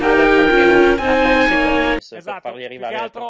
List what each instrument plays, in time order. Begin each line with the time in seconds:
0.00 cello D#4, viola G4, clarinet A#4, oboe G5
0.48 cello C#4, viola F4
0.97 cello C4, viola D#4, clarinet C5, oboe G#5
1.48 cello A#3, clarinet C#5